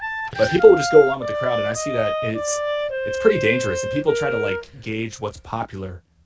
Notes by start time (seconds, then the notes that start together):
0.00 A5
0.34 G5
0.58 F5
1.19 D5
1.74 D#5
2.33 D5
2.89 C5
4.05 A#4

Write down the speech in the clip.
But people will just go along with the crowd, and I see that it's it's pretty dangerous. And people try to like gauge what's popular